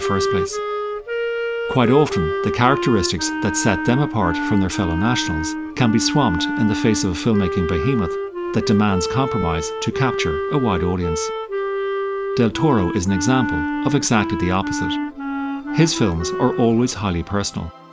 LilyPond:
\new Staff \with { instrumentName = "clarinet" } { \time 4/4 \tempo 4 = 115 g'4 gis'4 ais'4. gis'8 | g'4 f'4 dis'2 | d'4 dis'2 d'4~ | d'2 g'2 |
f'8 g'8 a'2 g'4~ | g'4 a'4 g'2 | e'4 d'2 e'4 | d'4 cis'4 d'8 e'8 fis'4 | }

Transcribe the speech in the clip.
first place. Quite often, the characteristics that set them apart from their fellow nationals can be swamped in the face of a filmmaking behemoth that demands compromise to capture a wide audience. Del Toro is an example of exactly the opposite. His films are always highly personal,